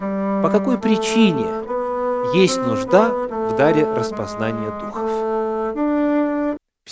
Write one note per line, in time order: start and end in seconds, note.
0.00 0.80 G3
0.80 1.62 A3
1.66 2.46 B3
2.46 2.86 C4
2.86 3.27 B3
3.30 4.10 A3
4.10 4.92 G#3
4.94 5.73 A3
5.73 6.56 D4